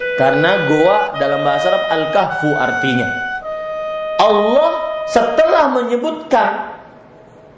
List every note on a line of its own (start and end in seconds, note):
0.00 1.11 B4
1.13 2.26 D#5
2.28 3.41 F#5
3.41 5.66 D#5